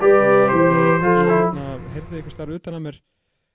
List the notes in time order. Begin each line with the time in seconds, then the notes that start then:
0.00 G3 G4 B4 D5
0.48 E3 C5
0.73 B4
1.01 F3 F4 A4
1.28 E4